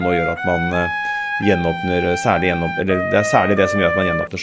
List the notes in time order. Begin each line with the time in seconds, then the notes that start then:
0.00 F5
0.36 F#5
0.72 G#5
1.42 G5
2.88 D#5
3.55 D5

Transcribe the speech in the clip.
nå gjør at man gjenåpner særlig gjenåpner, eller Det er særlig det som gjør at man gjenåpner